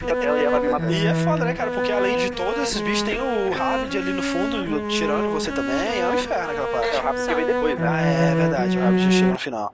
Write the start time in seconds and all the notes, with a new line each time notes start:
0.01 B3
0.78 E3
1.57 B3
2.32 A#3
2.72 G#3
3.13 A#3
3.53 C4
3.87 C#4
4.66 G#3
5.49 C#4
5.86 B3
6.24 A#3
7.00 B3
7.77 E3
8.57 F#3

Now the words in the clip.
vida dela e ela me matou. E é foda, né, cara? Porque além de todos esses bichos, tem o Harbinger ali no fundo, tirando você também. É um inferno aquela parte. É, o Harbinger que vem depois, né? Ah, é, é verdade. O Harbinger chega no final.